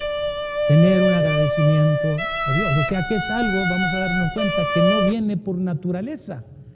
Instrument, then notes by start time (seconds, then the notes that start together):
violin
0.00 D5
2.17 E5
2.93 F#5
4.37 D5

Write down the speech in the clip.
tener un agradecimiento a Dios. O sea que es algo, vamos a darnos cuenta, que no viene por naturaleza.